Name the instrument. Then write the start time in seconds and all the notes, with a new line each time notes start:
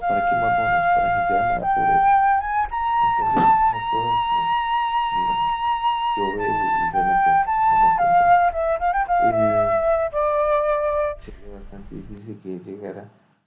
flute
0.00 F5
1.61 G5
2.40 G#5
2.70 A#5
3.21 A5
3.72 A#5
6.38 A5
6.92 G5
7.46 A5
7.98 F5
8.52 E5
8.79 F5
8.92 G5
9.07 F5
9.31 E5
10.12 D5